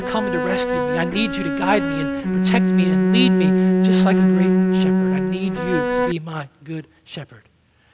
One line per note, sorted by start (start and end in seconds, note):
0.00 1.11 B3
1.14 2.23 C#4
2.23 5.55 F#3
5.55 6.11 B3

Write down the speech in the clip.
come and to rescue me. I need you to guide me and protect me and lead me just like a great shepherd. I need you to be my good shepherd.